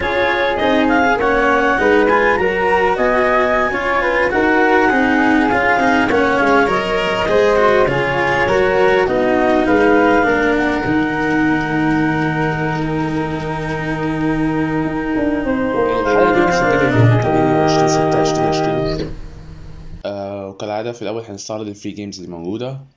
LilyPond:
<<
  \new Staff \with { instrumentName = "clarinet" } { \time 4/4 \tempo 4 = 101 cis''4 dis''8 f''8 fis''4. gis''8 | ais''4 gis''2~ gis''16 fis''8.~ | fis''4~ fis''16 f''4 fis''8 f''8 dis''8.~ | dis''4~ dis''16 cis''2 dis''8.~ |
dis''16 f''4. fis''2~ fis''16~ | fis''4. g''2~ g''8~ | g''2. f''4~ | f''8 dis''2.~ dis''8 | }
  \new Staff \with { instrumentName = "flute" } { \time 4/4 gis'2 cis''4 b'4 | ais'4 dis''4~ dis''16 cis''8 b'8 ais'8.~ | ais'16 gis'2 cis''4.~ cis''16~ | cis''16 c''4 gis'4 ais'4 fis'8.~ |
fis'16 b'4 ais'2~ ais'8.~ | ais'1~ | ais'2 c''2~ | c''8 ais'16 gis'16 g'2. | }
  \new Staff \with { instrumentName = "cello" } { \time 4/4 f'4 dis'8. gis'16 cis'4 dis'8 f'8 | fis'2~ fis'16 f'4 fis'8.~ | fis'16 dis'4 f'8 dis'8 cis'4 ais'8.~ | ais'16 gis'8 fis'8 f'4 fis'4 dis'8.~ |
dis'4~ dis'16 d'4 dis'4.~ dis'16~ | dis'1~ | dis'2.~ dis'8 d'16 c'16 | d'4 ais2. | }
  \new Staff \with { instrumentName = "tuba" } { \time 4/4 cis'4 c'4 ais4 gis4 | fis4 b4~ b16 cis'4 dis'8.~ | dis'16 c'4 cis'8 c'8 ais8 gis8 fis8.~ | fis16 gis4 cis4 fis4 b8.~ |
b16 gis4 ais4 dis4.~ dis16~ | dis1~ | dis4 dis'8 d'8 c'8 ais8 gis8 f8 | ais8 ais,8 dis2. | }
>>